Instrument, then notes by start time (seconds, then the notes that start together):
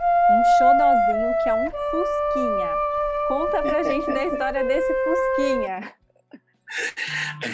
flute
0.00 F5
1.12 E5
1.71 D5
4.54 C5